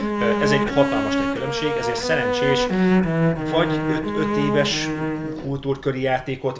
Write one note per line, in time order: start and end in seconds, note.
0.00 0.67 G#3
0.69 1.36 C#4
1.36 2.02 A#3
2.02 2.69 B3
2.69 3.03 F#3
3.04 3.36 E3
3.36 4.03 D#3
4.03 4.70 G#3
4.70 5.38 D#3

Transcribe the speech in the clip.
Ez egy hatalmas nagy különbség, ezért szerencsés vagy 5 éves kultúrköri játékot,